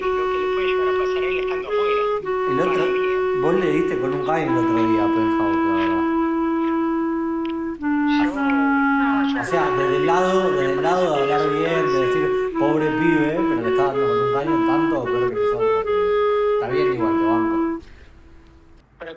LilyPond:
\new Staff \with { instrumentName = "clarinet" } { \time 4/4 \tempo 4 = 108 fis'2. gis'4 | fis'1 | e'1~ | e'2 d'4 cis'4~ |
cis'4 fis'2. | gis'4 fis'4. e'8 dis'4 | e'8 fis'8 gis'4 e'4 fis'8 gis'8 | a'8 gis'4. fis'8 e'4. | }